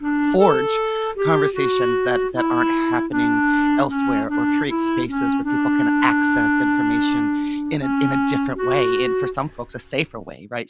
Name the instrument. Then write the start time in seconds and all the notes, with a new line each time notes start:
clarinet
0.00 D4
0.37 A4
1.15 G4
1.52 F#4
2.33 E4
3.09 D4
3.87 C#4
4.26 D4
4.67 E4
5.07 C#4
5.43 D4
7.77 C#4
8.55 F#4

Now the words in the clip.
forge conversations that that aren't happening elsewhere, or create spaces where people can access information in a in a different way, and for some folks, a safer way, right?